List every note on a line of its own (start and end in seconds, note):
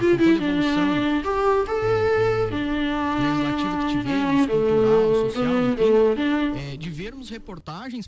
0.00 0.19 F4
0.19 0.39 E4
0.39 1.23 D4
1.24 1.66 G4
1.67 2.51 A4
2.51 4.05 D4
4.05 4.47 C#4
4.48 5.32 A3
5.34 5.76 B3
5.77 6.16 A3
6.16 6.58 D4